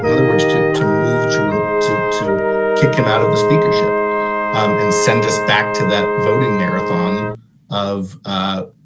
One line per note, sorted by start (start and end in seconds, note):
0.00 1.50 D#3
0.00 0.73 A#3
0.00 1.49 G4
0.00 0.76 D#5
0.77 7.35 D#4
0.77 1.51 A#4
1.50 2.24 G#3
1.50 2.21 G#4
1.50 2.24 C5
2.21 2.97 G3
2.21 2.94 A#4
2.21 2.96 A#4
2.96 7.35 G#3
2.96 7.35 G#4
2.96 7.35 C5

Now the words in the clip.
In other words, to to move to to to kick him out of the speakership um, and send us back to that voting marathon of uh,